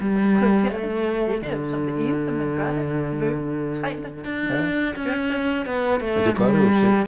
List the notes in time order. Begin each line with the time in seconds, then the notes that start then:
0.00 G3
0.71 A3
1.41 D3
4.24 D4
4.96 C#4
5.66 B3
6.00 A3
6.37 G3